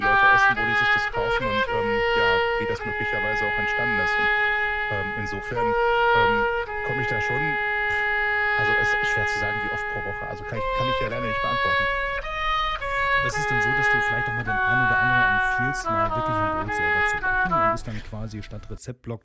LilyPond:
\new Staff \with { instrumentName = "oboe" } { \time 4/4 \tempo 4 = 108 g'4 gis'4 ais'8 c''8 ais'4~ | ais'4 gis'2.~ | gis'2 ais'2 | gis'1~ |
gis'2. c''4 | cis''2 dis''4 cis''4 | gis'2 fis'2~ | fis'8 e'8 dis'4 gis'4 fis'8 e'8 | }